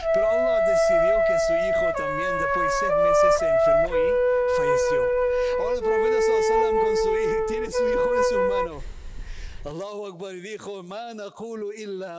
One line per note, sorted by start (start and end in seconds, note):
0.00 1.94 E5
1.94 2.89 C#5
2.89 3.37 D5
3.38 3.87 E5
3.90 5.80 B4
5.80 7.72 A4
7.72 8.69 B4